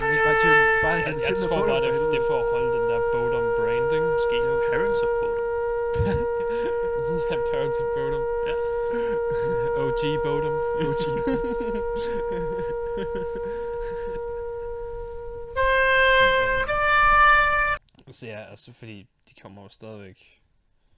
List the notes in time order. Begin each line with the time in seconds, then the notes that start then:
0.00 A4
1.09 A#4
15.56 C5
16.67 D5